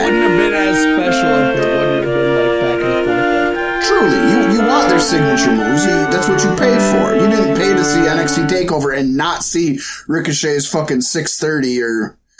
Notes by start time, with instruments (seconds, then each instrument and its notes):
0.00 cello D4, viola F4, clarinet A#4 A#5
0.51 cello D#4, viola D#4, clarinet G5
1.01 cello A3, viola C4, clarinet C5 F5
1.54 viola F4, clarinet D#5
2.03 cello A#3, clarinet A#4 D5
2.79 cello C4, clarinet D#5
3.04 cello D4, clarinet F5
3.54 cello F4, clarinet G5
3.82 clarinet A4
4.07 cello C#4, viola E4
4.56 cello B3, viola D4, clarinet F5
5.05 cello A3, viola C#4, clarinet G5
5.56 cello D4, viola D4, clarinet F#5
5.82 clarinet G4
6.05 cello D3, clarinet A4
6.32 clarinet F#4
6.56 cello G3, clarinet B4 E5
7.06 cello A3, viola C#4, clarinet A4
7.59 cello D3, viola D4, clarinet F#5
8.10 viola C#4